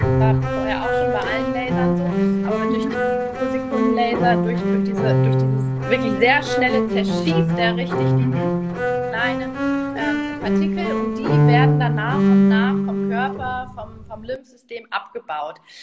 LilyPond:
\new Staff \with { instrumentName = "double bass" } { \time 4/4 \tempo 4 = 144 c4 c'4 b4 c'4 | f4 g4 a4 b4 | c'4 a4 f4 g4 | c2 c'4. b8 |
a8 g8 f8 e8 f4 c4 | f4 b4 c'4 cis'4 | d'4 g4 a4 d4~ | d4 g2. | }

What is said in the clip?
War vorher auch schon bei allen Lasern so, aber durch mhm. die Sekundenlaser durch, durch, diese, durch dieses wirklich sehr schnelle zerschießt er richtig die mhm. kleine ähm, Partikel und die werden dann nach und nach vom Körper, vom, vom Lymphsystem abgebaut.